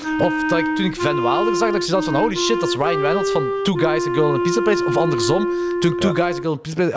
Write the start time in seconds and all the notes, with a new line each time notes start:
0.00 D#4
0.96 F4
1.89 D#4
2.32 F4
2.80 G4
3.72 F4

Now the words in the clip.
of dat ik, toen ik Van Wilder zag, dat ik zoiets had van holy shit, dat is Ryan Reynolds van Two Guys, A Girl and a Pizza Place. Of andersom, toen ik Two Guys, A Girl and a Pizza Place...